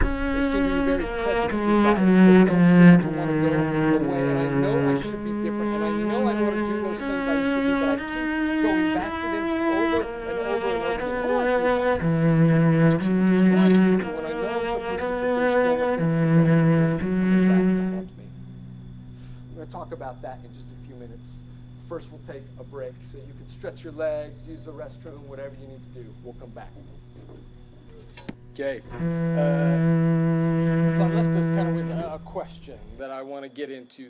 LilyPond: \new Staff \with { instrumentName = "cello" } { \time 4/4 \tempo 4 = 60 cis'4 ais8 gis8 fis8 f8 dis4 | cis4 gis2 cis'4 | dis'4 e'4 ais4 b4 | e4 fis4 ais4 b4 |
e4 fis4 b,2~ | b,1~ | b,1~ | b,4 e2. | }